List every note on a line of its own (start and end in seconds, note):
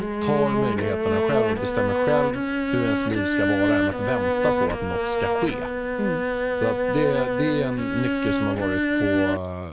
0.00 0.78 G#3
0.80 1.56 A3
1.56 2.34 B3
2.34 3.12 C#4
3.14 3.91 D4
3.91 4.69 B3
4.71 5.49 A#3
5.49 7.77 B3
7.77 8.55 C#4
8.59 9.37 D4